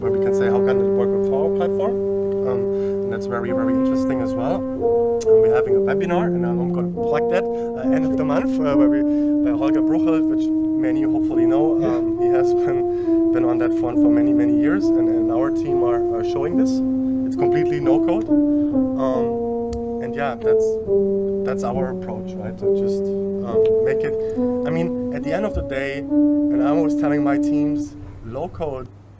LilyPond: \new Staff \with { instrumentName = "tuba" } { \time 4/4 \tempo 4 = 69 g1 | c'4. ais8 a8 g8 f4 | ais4 c'4 d'4 dis'4~ | dis'4 e'4 f'4 e'4 |
d'4 e'4 f'4 c'4 | f'8 e'8 d'8 c'8 ais4. a8 | g4 fis4 g4 a4 | b4 cis'4 d'2 | }